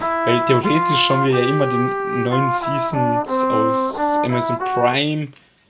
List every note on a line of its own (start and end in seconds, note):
0.00 0.63 E4
0.63 1.29 F4
1.32 2.31 G4
2.31 2.61 F4
2.61 2.93 E4
2.93 3.26 D4
3.27 3.93 C4
3.97 4.28 D4
4.28 4.60 E4
4.60 4.93 F#4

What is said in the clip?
Weil theoretisch schauen wir ja immer die neuen Seasons aus Amazon Prime,